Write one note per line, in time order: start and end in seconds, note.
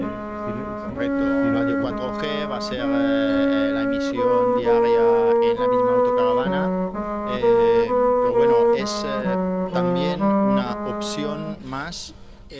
0.00 0.92 G#3
0.94 1.86 C#4
1.88 2.76 G#3
2.76 4.15 C#4
4.15 4.61 B3
4.63 5.56 A#3
5.56 6.44 B3
6.44 6.90 F#3
6.93 7.39 G#3
7.40 7.85 A#3
7.85 8.32 B3
8.32 8.77 A#3
8.77 9.23 G#3
9.23 9.69 F#3
9.70 10.17 F3
10.17 10.63 G3
10.63 11.55 G#3